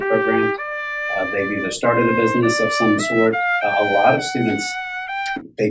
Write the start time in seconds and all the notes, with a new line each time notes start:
0.00 G4
0.57 D5
1.83 C5
2.42 D5
2.99 E5
3.32 F5
3.61 G5
4.18 F#5
5.08 G5